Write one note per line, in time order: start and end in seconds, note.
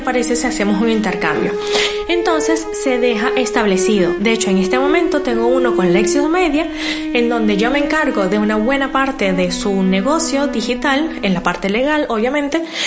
0.00 1.04 D#4
1.04 2.08 G#4
2.08 2.61 A4
2.62 3.67 G#4
3.67 3.93 F#4
3.94 4.20 F4
4.22 5.27 F#4
5.27 6.29 F4
6.29 9.19 D#4
9.22 9.45 C#4
9.45 11.56 B3